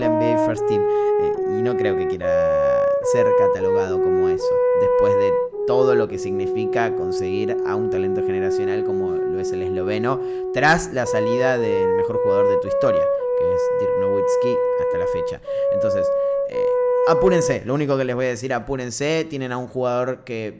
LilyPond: \new Staff \with { instrumentName = "horn" } { \time 4/4 \tempo 4 = 109 dis'4 gis'4. fis'4. | cis''4. b'4 ais'8 fis'4 | b'2 gis'4 fis'4~ | fis'1~ |
fis'1 | b'4 ais'4 b'4 cis''4 | b'1 | cis''2 b'2 | }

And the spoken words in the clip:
NBA First Team. Eh, y no creo que quiera ser catalogado como eso. Después de todo lo que significa conseguir a un talento generacional como lo es el esloveno, tras la salida del mejor jugador de tu historia, que es Dirk Nowitzki hasta la fecha. Entonces, eh, apúrense, lo único que les voy a decir, apúrense, tienen a un jugador que